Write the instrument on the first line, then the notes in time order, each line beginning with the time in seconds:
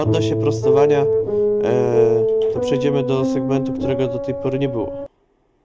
tuba
0.03 A2
0.61 A3
1.25 G#3
1.91 A3
2.54 B3
3.15 C4
3.80 C#4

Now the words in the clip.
odnośnie prostowania, e, to przejdziemy do segmentu, którego do tej pory nie było.